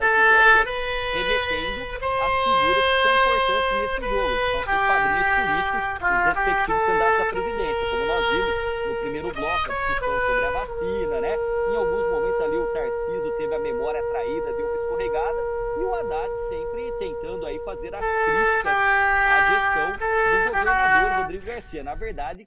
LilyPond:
\new Staff \with { instrumentName = "oboe" } { \time 4/4 \tempo 4 = 90 a'4 b'2 c''4~ | c''2 b'4 g'4~ | g'4 f'8 g'8 a'4 ais'4~ | ais'2 dis''8 cis''8 b'4 |
ais'1~ | ais'1~ | ais'2. a'4 | g'2 a'8. g'16 fis'4 | }